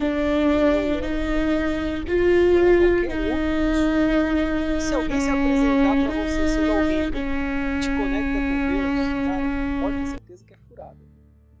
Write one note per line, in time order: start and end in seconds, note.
0.00 1.02 D4
1.02 2.03 D#4
2.07 3.08 F4
3.08 5.09 D#4
5.09 6.08 C#4
6.08 7.10 D#4
7.13 10.18 C#4